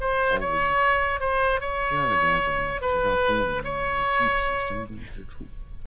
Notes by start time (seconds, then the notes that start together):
0.00 C5
0.40 C#5
1.20 C5
1.60 C#5
2.81 B4
3.64 C#5